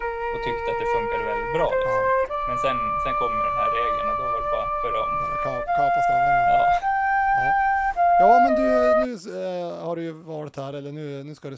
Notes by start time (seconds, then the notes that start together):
0.00 A#4
1.70 C5
2.28 D5
5.66 F5
6.80 G5
7.95 F5
8.48 D#5